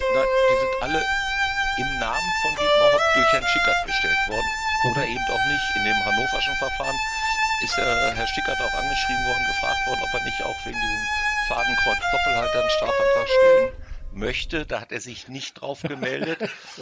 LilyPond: \new Staff \with { instrumentName = "violin" } { \time 4/4 \tempo 4 = 140 c''2 g''2~ | g''4 a''4 d''4 e''4 | f''4 g''4 a''2 | g''1 |
a''2 f''4 g''4~ | g''1~ | g''4 gis''2 g''4 | f''4 dis''4 cis''4 c''4 | }